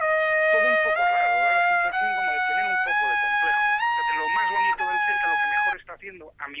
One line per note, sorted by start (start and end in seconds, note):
0.00 0.95 D#5
0.95 1.90 F5
1.92 2.87 F#5
2.87 3.79 G#5
3.79 4.74 A#5
4.78 5.73 G#5